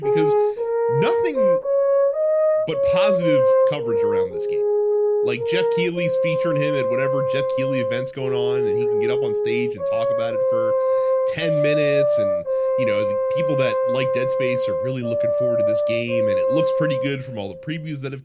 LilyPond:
\new Staff \with { instrumentName = "horn" } { \time 4/4 \tempo 4 = 112 gis'4 ais'4. c''8 cis''4 | dis''4 cis''4 c''4 ais'4 | gis'2 ais'4 c''4~ | c''2.~ c''16 gis'8.~ |
gis'2~ gis'16 cis''4 c''8.~ | c''4~ c''16 d''2 c''8.~ | c''1 | d''2 c''2 | }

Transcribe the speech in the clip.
because nothing but positive coverage around this game. Like Geoff Keighley's featuring him at whatever Geoff Keighley events going on, and he can get up on stage and talk about it for 10 minutes. And, you know, the people that like Dead Space are really looking forward to this game, and it looks pretty good from all the previews that have